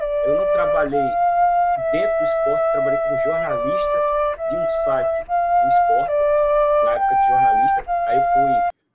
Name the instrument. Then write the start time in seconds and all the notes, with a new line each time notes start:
flute
0.00 D5
0.91 F5
1.76 E5
3.48 D5
4.37 E5
5.27 F5
6.08 D5
6.94 G5
7.86 F5